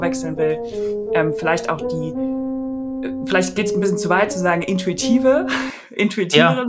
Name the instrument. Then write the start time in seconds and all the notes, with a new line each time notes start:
tuba
0.00 C4
0.37 A#3
0.70 G#3
1.06 A3
1.41 A#3
1.79 B3
2.13 C4
3.56 G#3
4.26 C#4
5.01 C4